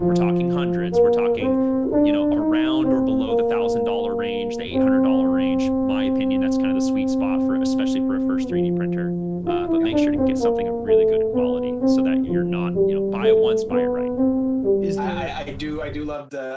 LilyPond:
\new Staff \with { instrumentName = "tuba" } { \time 4/4 \tempo 4 = 127 f2 ais4 c'4 | d'4 dis'4 c'4 ais4~ | ais2 c'2~ | c'1~ |
c'2 f2 | f'8 e'8 d'8 c'8 ais4 a4 | b4 c'4 f4 g4 | a4 b4 c'4 g4 | }